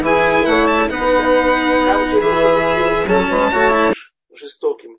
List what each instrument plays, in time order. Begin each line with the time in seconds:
0.00 bassoon E3, cello E4, saxophone G#4, violin G#5
0.45 bassoon A3, saxophone C#5, violin F#5
0.66 violin A5
0.89 bassoon B3, cello D#4, saxophone B4, violin F#5
2.17 bassoon E3, cello G#4, violin E5
3.06 bassoon F#3, cello C#4, saxophone A4, violin A5
3.29 bassoon G#3, saxophone B4
3.50 bassoon A3, cello F#4, saxophone C#5
3.70 cello E4